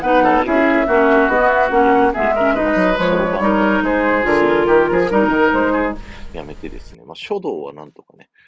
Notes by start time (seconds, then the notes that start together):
0.00 B3 D#4 B4 F#5
0.23 A4
0.43 C#4 E4 G#4 E5
0.86 A#3 C#4 F#4
1.27 B3 D#5
1.48 E5
1.70 A#3 C#4 F#5
2.12 G#3 B3 G#4 E5
2.35 C#4 A#4
2.54 D#4 B4 D#5
2.75 F#3
2.93 F3 G#3
2.99 C#5
3.38 G3 D#4 A#4
3.82 G#3 G#4 C5
4.22 D3 F4 A#4
4.66 D#3 G4
4.91 F3 G#4
5.10 G3 D#4 A#4
5.28 D#3
5.52 G#3 C5
5.72 G#4